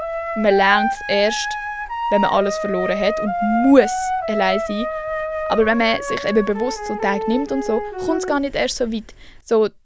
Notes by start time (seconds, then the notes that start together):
0.00 E5
0.49 G5
0.94 G#5
1.89 A#5
2.33 D#5
3.26 F5
3.76 F#5
4.21 E5
4.67 D#5
5.59 C#5
6.54 A4
6.75 G#4
6.99 A4
7.46 G#4
7.91 F#4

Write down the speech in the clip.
man lernt es erst, wenn man alles verloren hat und muss allein sein. Aber wenn man sich eben bewusst so Tage nimmt und so, kommt es gar nicht erst so weit. So,